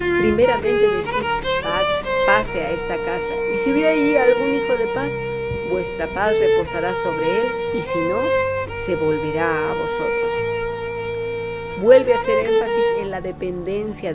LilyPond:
\new Staff \with { instrumentName = "violin" } { \time 4/4 \tempo 4 = 147 f'4 ais'8 gis'4 ais'16 b'16 ais'8 c''8 | d''4 c''4 ais'2~ | ais'1~ | ais'2.~ ais'16 a'8.~ |
a'16 ais'2. c''8.~ | c''4~ c''16 ais'2~ ais'8.~ | ais'1~ | ais'4 a'8 ais'8 c''8 a'8 ais'4 | }